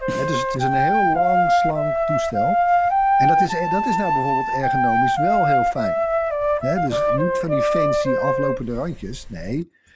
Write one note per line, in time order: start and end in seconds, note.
0.00 0.57 C5
0.59 1.14 G5
1.14 1.71 F5
1.74 2.31 E5
2.33 2.90 F5
2.90 3.47 G5
3.48 4.62 A5
4.62 5.16 G5
5.16 5.73 F5
5.74 6.30 E5
6.30 6.59 D5
6.60 6.74 E5
6.75 6.89 F5
6.90 7.17 D5
7.17 7.46 C5
7.48 8.04 D5
8.04 8.61 C5